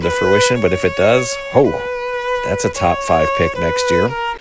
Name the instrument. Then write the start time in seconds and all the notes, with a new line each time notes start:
violin
0.01 B4
0.54 C#5
1.65 B4
2.74 C#5
3.54 B4
4.08 A#4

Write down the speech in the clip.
to fruition. But if it does, oh, that's a top five pick next year.